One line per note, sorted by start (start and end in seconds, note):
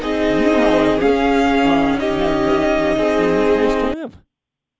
0.00 1.00 C4
0.00 0.98 D#4
0.00 1.98 G#4
0.00 1.00 D#5
0.98 1.97 C#4
0.98 2.97 C#4
0.98 1.99 F5
1.98 3.94 D#4
1.98 2.97 G4
1.98 3.94 D#5
2.97 3.94 C4
2.97 3.94 G#4